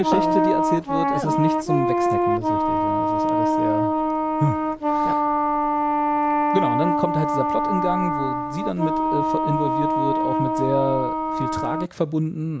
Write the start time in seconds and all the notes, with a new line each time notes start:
0.00 D#4
0.83 C#4
1.23 D#4
1.63 F4
2.39 D#4
4.77 D4
8.73 D#4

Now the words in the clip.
Geschichte, die erzählt wird, ist Ja. es nicht zum Wegsnacken, das ist richtig. Ja, es ist alles sehr. hm. Ja. Genau, und dann kommt halt dieser Plot in Gang, wo sie dann mit äh, involviert wird, auch mit sehr viel Tragik verbunden.